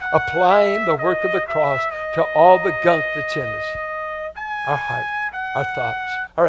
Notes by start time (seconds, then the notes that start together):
0.00 F#5
0.49 E5
0.98 D#5
1.47 E5
1.91 D#5
4.35 G#5
5.32 F#5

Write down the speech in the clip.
Applying the work of the cross to all the gunk that's in us our heart, our thoughts, our